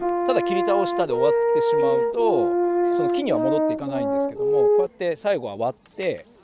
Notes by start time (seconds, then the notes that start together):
0.00 F4
1.09 A#4
2.17 F4
3.24 D#4
3.79 C#4
4.35 G#4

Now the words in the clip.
ただ切り倒したで終わってしまうとその木には戻っていかないんですけどもこうやって最後は割って